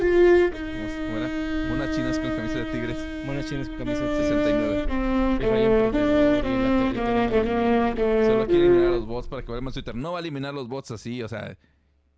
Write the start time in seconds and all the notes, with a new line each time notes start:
0.00 F4
0.52 D#4
3.85 D4
4.88 C4
5.41 A3
5.93 D4
6.43 C4
6.95 A#3
7.31 A3
7.44 A#3
7.97 A3
8.48 F3